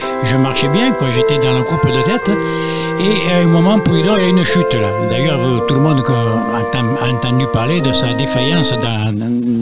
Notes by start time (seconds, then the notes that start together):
0.00 C4 E4 G4 C5
0.58 B3
1.12 A3 A4
1.69 F4
2.19 E3 G4 A#4
3.32 F3 A4
3.87 G3 A#4
4.44 A3 F4 C5
4.97 F3
5.57 A#3 A#4 D5
7.76 C4 D#4 D#5
8.35 A4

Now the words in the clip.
je marchais bien, quoi. J'étais dans le groupe de tête. Et à un moment, Poulidor, il y a une chute là. D'ailleurs, tout le monde euh, a entend- a entendu parler de sa défaillance dans,